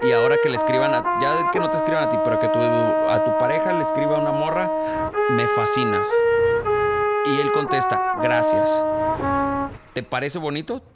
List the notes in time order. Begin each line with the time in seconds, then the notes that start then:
0.00 A#4
0.55 D#4
1.04 F4
1.56 D#4
5.13 G#4
6.09 A#4
6.64 G#4
7.68 F#4
8.17 D#4
9.20 C#4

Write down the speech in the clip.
Y ahora que le escriban, a, ya que no te escriban a ti, pero que a tu pareja le escriba una morra, me fascinas. Y él contesta, gracias. ¿Te parece bonito?